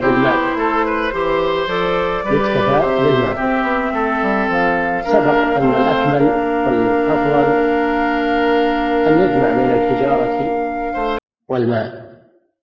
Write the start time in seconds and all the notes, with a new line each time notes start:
0.00 C4 E4 G4 C5
0.27 B3
0.55 A3 A4
0.85 B4
1.12 E3 G4 C5
1.67 F3 A4 D5
2.23 G3 G4 B4
2.80 C3 C5 E5
3.35 C4 G4
3.62 B3
3.93 A3 A4
4.21 G3
4.48 F3 F5
5.04 A#3 D4 A#4
5.56 A3 C4 C5
6.17 A#3 D4 A#4
10.93 A3 C5